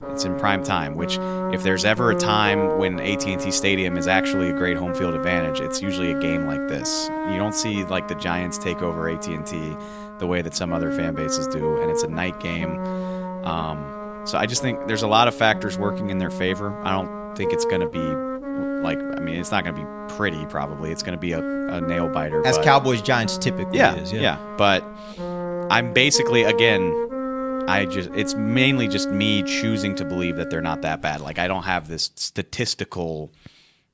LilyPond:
\new Staff \with { instrumentName = "bassoon" } { \time 4/4 \tempo 4 = 62 cis4 fis4 f8 dis8 cis4 | cis'4 c'4 cis'4 dis'4 | gis2. cis'8 c'8 | ais8 gis8 fis4 gis4 cis4 |
fis4 gis4 ais8 c'8 cis'4 | gis2 cis'8 c'8 ais8 gis8 | fis4 gis4 f4 ais4 | c'4 cis'2. | }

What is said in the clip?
It's in prime time, which if there's ever a time when AT&T Stadium is actually a great home field advantage, it's usually a game like this. You don't see like the Giants take over AT&T the way that some other fan bases do, and it's a night game. Um, so I just think there's a lot of factors working in their favor. I don't think it's going to be like I mean it's not going to be pretty. Probably it's going to be a, a nail biter. As but, Cowboys Giants typically yeah, is. Yeah. yeah, but I'm basically again I just it's mainly just me choosing to believe that they're not that bad. Like I don't have this statistical